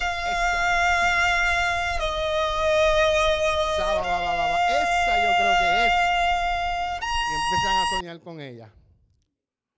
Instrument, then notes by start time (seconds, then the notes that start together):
violin
0.00 F5
2.00 D#5
4.03 F5
7.00 A#5